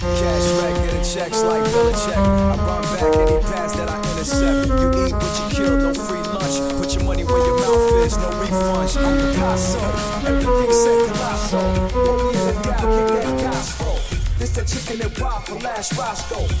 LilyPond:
\new Staff \with { instrumentName = "bassoon" } { \time 4/4 \tempo 4 = 141 f2. a4 | ais8 gis8 g4 gis4 dis4 | gis2 cis'4 c'4 | gis4 cis'4 gis4 cis4~ |
cis4 b4 ais4 gis4 | fis4 cis'4 fis4 gis4 | cis'8 b8 ais4 gis4 fis4 | b4 fis8 gis8 a4 c4 | }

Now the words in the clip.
Cash wreck, getting checks like Belichick. I run back any pass that I intercept. You eat what you kill, no free lunch. Put your money where your mouth is, no refunds. I'm Picasso, everything said colossal. Holier than thou, kick that gospel. This the chicken and waffle, last Roscoe.